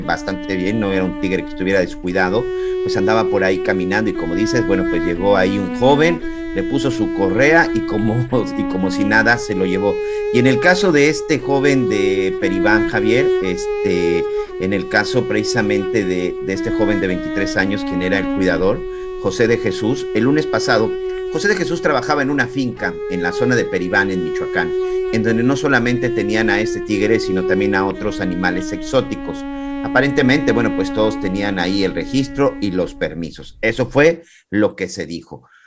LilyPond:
\new Staff \with { instrumentName = "viola" } { \time 4/4 \tempo 4 = 58 d'2 fis'2 | e'4 b4 e'2 | cis'4 gis'2 fis'4 | e'8 fis'8 gis'4 fis'2 |
e'8 dis'8 cis'4 fis'2~ | fis'2 gis'4 fis'4~ | fis'4 f'4 fis'4 dis'4 | cis'1 | }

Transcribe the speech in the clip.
bastante bien, no era un tigre que estuviera descuidado, pues andaba por ahí caminando y como dices, bueno, pues llegó ahí un joven, le puso su correa y como, y como si nada se lo llevó. Y en el caso de este joven de Peribán, Javier, este, en el caso precisamente de, de este joven de 23 años, quien era el cuidador, José de Jesús, el lunes pasado, José de Jesús trabajaba en una finca en la zona de Peribán, en Michoacán, en donde no solamente tenían a este tigre, sino también a otros animales exóticos. Aparentemente, bueno, pues todos tenían ahí el registro y los permisos. Eso fue lo que se dijo.